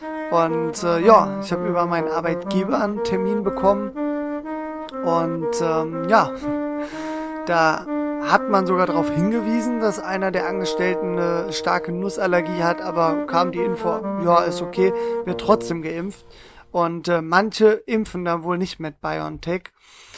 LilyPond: \new Staff \with { instrumentName = "bassoon" } { \time 4/4 \tempo 4 = 122 dis'4 ais8 gis8 g4 f4 | dis8 f8 g8 gis8 ais4 c'4 | d'4 dis'4 c'4 ais4 | c'4 d'4 dis'2 |
d'4 c'4 d'4 dis'4~ | dis'4 dis2.~ | dis4 dis'4. d'8 c'8 ais8 | a8 g8 f4 ais4 ais,4 | }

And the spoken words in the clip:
Und äh, ja, ich habe über meinen Arbeitgeber einen Termin bekommen. Und ähm, ja, da hat man sogar darauf hingewiesen, dass einer der Angestellten eine starke Nussallergie hat, aber kam die Info, ja, ist okay, wird trotzdem geimpft. Und äh, manche impfen dann wohl nicht mit BioNTech.